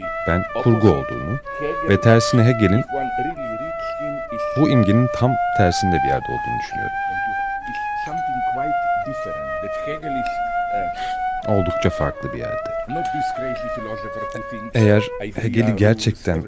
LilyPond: \new Staff \with { instrumentName = "flute" } { \time 4/4 \tempo 4 = 126 e''4 d''2 cis''4 | d''4 e''4 fis''4 e''4~ | e''4 d''2 f''4 | g''4 gis''4 g''2 |
gis''4 fis''4 f''4 dis''4~ | dis''4 f''2 fis''4 | e''4 dis''8 cis''8 dis''8 e''8 fis''4 | e''8 dis''8 cis''2 b'4 | }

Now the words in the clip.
ben kurgu olduğunu ve tersine Hegel'in bu imgenin tam tersinde bir yerde olduğunu düşünüyorum. Oldukça farklı bir yerde. Eğer Hegel'i gerçekten